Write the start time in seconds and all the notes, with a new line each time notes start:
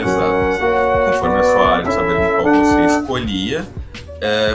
0.00 F#3 C#4 A#4 F#5
0.59 A#3 F#4 C#5
1.22 B3 B4 D5
1.84 C#4 E4 A4 E5
2.42 D4 F#5